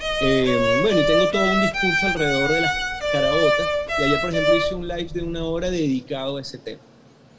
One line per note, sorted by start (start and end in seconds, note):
0.00 0.43 D#5
0.45 0.88 C#5
0.88 1.32 D5
1.32 1.73 E5
1.73 2.16 G5
2.16 3.00 F#5
3.00 3.87 D5
3.88 4.31 E5
4.33 4.76 D5